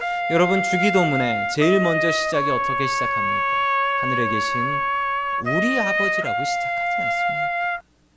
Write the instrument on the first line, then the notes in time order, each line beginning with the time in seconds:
trumpet
0.00 F5
1.59 D#5
2.33 C#5
5.45 D#5
6.24 F5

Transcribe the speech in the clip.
여러분 주기도문에 제일 먼저 시작이 어떻게 시작합니까? 하늘에 계신 우리 아버지라고 시작하지 않습니까?